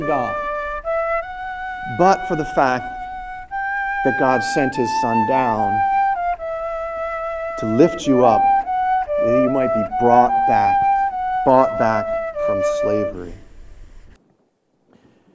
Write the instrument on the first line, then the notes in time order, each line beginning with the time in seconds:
flute
0.00 D5
0.83 E5
1.21 F#5
3.50 G5
4.73 A5
5.56 G5
6.15 F5
6.38 E5
8.03 D5
8.21 G5
8.64 F#5
9.06 D5
9.46 E5
9.88 F#5
10.28 G5
11.09 F#5
11.53 E5
12.33 D5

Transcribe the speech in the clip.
God. But for the fact that God sent his son down to lift you up, that you might be brought back, bought back from slavery.